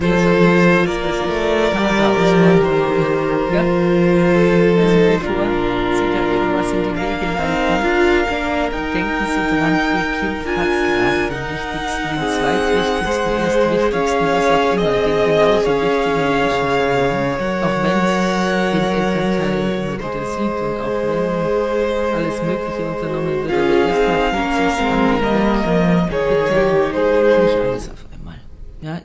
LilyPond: <<
  \new Staff \with { instrumentName = "violin" } { \time 4/4 \tempo 4 = 69 c''4 d''2 c''4~ | c''2 ais'2 | f''2 g''2 | gis''4 fis''2. |
f''4 dis''4 f''2 | fis''2. dis''4~ | dis''2. f''4~ | f''4 dis''4 cis''4 c''4 | }
  \new Staff \with { instrumentName = "violin" } { \time 4/4 a'4 ais'2.~ | ais'4 a'4 f'2 | ais'1~ | ais'2 gis'4 c''4 |
cis''4 dis''4 cis''2~ | cis''2. c''4~ | c''2. gis'4 | ais'2 gis'8 g'8 gis'4 | }
  \new Staff \with { instrumentName = "viola" } { \time 4/4 f'2 g'2 | f'4. dis'8 d'2~ | d'8 dis'8 f'8 d'8 dis'2 | f'4 dis'2 gis'4~ |
gis'1 | ais'2. gis'4~ | gis'2~ gis'8 fis'8 f'8 dis'8 | cis'8 c'8 ais4 dis'2 | }
  \new Staff \with { instrumentName = "cello" } { \time 4/4 f4 ais8 a8 g8 f8 dis4 | f2 ais,2 | ais8 c'8 d'8 ais8 dis'2 | d'4 dis'4 c'4 gis4 |
cis'4 c'4 cis'4 cis4 | fis2. gis4~ | gis2. cis'8 c'8 | ais8 gis8 g8 f8 dis4 gis4 | }
>>